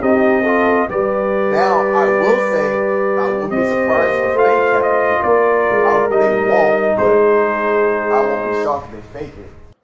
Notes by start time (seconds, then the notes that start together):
0.00 C4 D#4 G4 D#5
0.43 F4 A4
0.89 G3 G4 B4 D5
3.50 C4 C5 D#5
3.94 A#3
4.33 A3 F4 F5
4.82 D#5
5.22 A#3 A#4 D5
5.70 G#3
6.09 G3 D#4 D#5
6.97 G#3 G#4 C5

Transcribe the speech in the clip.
early to go for it. Now, I will say I wouldn't be surprised if a fake happened here. I don't they won't, but I won't be shocked if they fake it